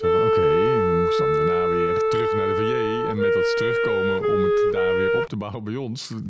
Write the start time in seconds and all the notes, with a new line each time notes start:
0.00 A4
3.16 A#4
4.20 G#4
4.72 A#4